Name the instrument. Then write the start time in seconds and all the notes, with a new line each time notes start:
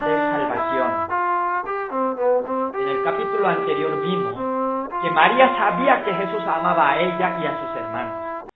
trombone
0.00 D4
0.56 E4
1.09 F4
1.66 G4
1.90 C4
2.16 B3
2.46 C4
2.73 G4
4.35 C4
4.90 F4
6.00 E4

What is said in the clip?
de salvación. En el capítulo anterior vimos que María sabía que Jesús amaba a ella y a sus hermanos.